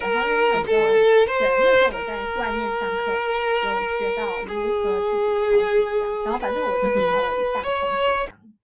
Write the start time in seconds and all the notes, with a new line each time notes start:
0.00 A#4
0.66 A4
1.27 C5
1.91 A#4
4.48 G#4
6.40 B4
7.63 C#5